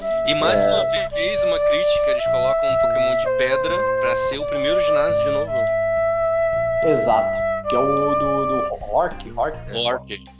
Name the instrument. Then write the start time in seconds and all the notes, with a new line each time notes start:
flute
0.00 E5
1.11 D5
2.17 E5
3.25 C5
4.38 D5
5.45 E5
7.63 D5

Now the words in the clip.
E mais é... uma vez, uma crítica, eles colocam um Pokémon de pedra para ser o primeiro ginásio de novo. Exato. Que é o do, do Hork, Hork. Hork.